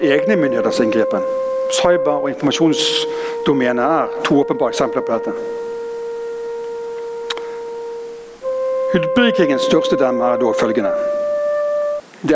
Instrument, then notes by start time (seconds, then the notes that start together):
horn
0.00 C5
2.41 A#4
8.41 C5
10.81 D5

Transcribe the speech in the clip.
egne myndigheters inngripen. Cyber- og informasjonsdomenet er to åpenbare eksempler på dette. Hybridkrigens største dem er dog følgende. Det